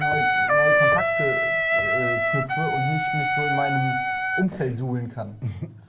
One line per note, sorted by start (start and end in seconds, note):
0.00 0.48 F#5
0.48 0.98 D5
0.98 2.46 E5
2.49 4.47 F#5